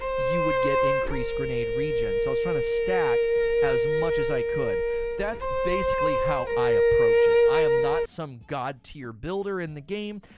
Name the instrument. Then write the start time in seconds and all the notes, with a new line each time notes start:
viola
0.00 C5
1.10 A#4
5.40 C5
6.46 A#4